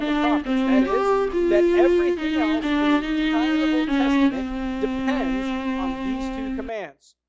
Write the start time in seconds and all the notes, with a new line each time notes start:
0.00 D4
0.45 C4
0.85 G4
1.32 F4
2.17 D#4
2.62 D4
3.02 D#4
3.87 C#4
4.30 C4